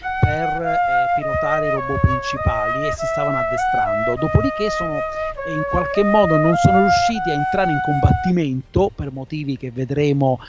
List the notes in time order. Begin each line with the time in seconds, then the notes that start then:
0.02 F#5
0.62 F5
1.20 D#5
1.76 C#5
2.36 D#5
2.98 E5
3.57 F#5
3.85 E5
4.15 D#5
5.35 C#5
5.94 D#5
6.52 F5
7.12 F#5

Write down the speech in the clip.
per eh, pilotare i robot principali e si stavano addestrando. Dopodiché sono eh, in qualche modo non sono riusciti a entrare in combattimento per motivi che vedremo